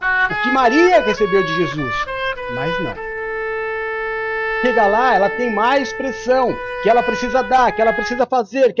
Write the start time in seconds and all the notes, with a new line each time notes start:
0.01 F#4
0.28 G#4
0.60 A4
0.91 B4
1.16 C#5
1.77 D5
2.06 C5
2.36 B4
2.95 A4
6.47 B4
7.66 G#4